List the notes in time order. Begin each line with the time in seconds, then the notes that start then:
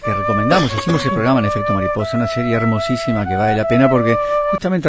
0.02 D5
0.67 C#5
1.32 D5
1.97 E5
3.24 F#5
3.61 E5
3.93 D5